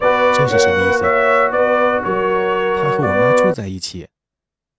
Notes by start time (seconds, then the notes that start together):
0.00 B3 F#4 B4 D5
0.48 A#3 C#5 F#5
0.77 B4
1.00 C#5 E5
1.51 B3 B4 D5
2.03 F#3 A#4 C#5
3.01 B3 B4 D5